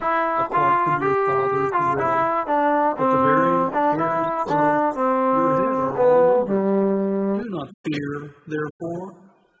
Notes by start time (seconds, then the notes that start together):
0.00 E4
0.52 F4
1.00 G4
1.72 F4
1.98 E4
2.46 D4
2.97 C4
3.73 D4
3.97 E4
4.48 D4
4.95 C4
5.96 B3
6.46 G3